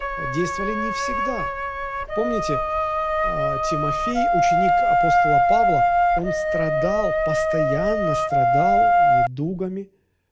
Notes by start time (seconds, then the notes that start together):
0.00 C#5
2.08 D#5
4.14 F5
6.22 D#5
8.29 F5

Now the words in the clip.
действовали не всегда. Помните, а, Тимофей, ученик апостола Павла, он страдал, постоянно страдал недугами